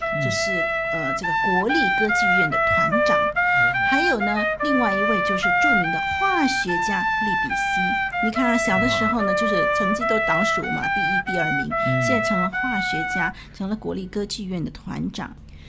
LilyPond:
\new Staff \with { instrumentName = "trumpet" } { \time 4/4 \tempo 4 = 144 e''2. a''4 | g''4 f''4 e''4 d''4 | f''4 g''4 f''8 dis''8 d''4~ | d''4 f''4 g''2 |
a''2 g''4. f''8 | e''2 d''2 | e''4. fis''8 g''4 fis''4 | e''2 fis''2 | }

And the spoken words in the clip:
这、就是呃，这个国立歌剧院的团长。嗯、还有呢，另外一位就是著名的化学家利比西。你看啊，小的时候呢，就是成绩都倒数嘛，第一、第二名。现在成了化学家，成了国立歌剧院的团长。